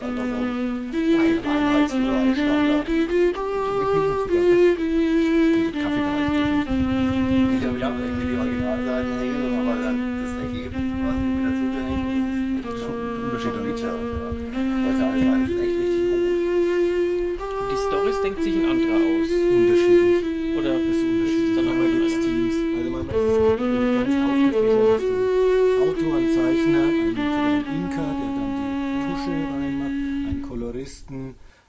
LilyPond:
\new Staff \with { instrumentName = "viola" } { \time 4/4 \tempo 4 = 63 b4 e'8 d'8 c'8 d'8 e'16 f'16 g'8~ | g'8 f'8 e'4 d'4 c'4 | b2.~ b16 c'8.~ | c'4~ c'16 ais2 c'8.~ |
c'16 f'2 g'4 e'8.~ | e'16 f'4 e'2~ e'8.~ | e'16 a8 b8 cis'8 a8 fis'4 e'8.~ | e'8 d'8 cis'2. | }